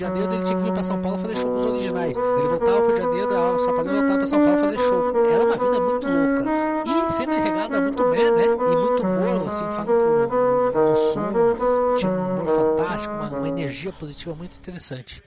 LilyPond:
\new Staff \with { instrumentName = "bassoon" } { \time 4/4 \tempo 4 = 140 fis2. b,4~ | b,4 b4 ais4 b4~ | b4 cis'4 d'4 b4 | ais4 b4 cis'4 dis'4 |
e'4 dis'4 cis'8 b8 ais4 | b4 fis4 gis4 ais4 | b4 dis4 gis8 ais8 b4 | fis4 dis4 gis4 cis4 | }